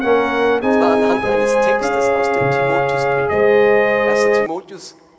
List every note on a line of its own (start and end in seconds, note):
0.00 0.62 A#3
0.00 0.62 C#4
0.00 0.60 A#4
0.00 0.59 F#5
0.60 1.21 C4
0.60 1.21 D#4
0.60 1.19 G#4
0.60 1.80 G#5
1.21 1.80 G#3
1.21 4.46 G#4
1.21 1.79 C5
1.79 2.40 C#4
1.79 3.28 C#5
1.79 3.28 F5
2.40 3.29 C#3
3.28 4.46 G#3
3.28 4.46 C5
3.28 4.46 D#5